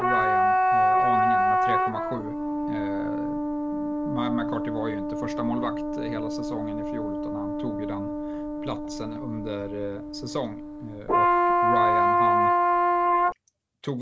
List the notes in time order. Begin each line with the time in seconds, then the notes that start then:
0.00 F#4
1.93 E4
2.18 D4
11.10 F4